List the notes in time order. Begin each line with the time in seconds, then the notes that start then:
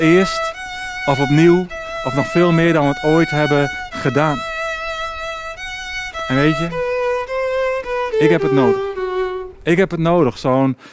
0.00 E5
0.53 F#5
1.69 E5
2.81 F#5
3.90 E5
5.56 F#5
6.13 E5
6.70 B4
7.27 C5
7.83 B4
8.11 A4
8.39 G4
8.95 F#4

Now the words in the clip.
eerst of opnieuw of nog veel meer dan we het ooit hebben gedaan. En weet je, ik heb het nodig. Ik heb het nodig, zo'n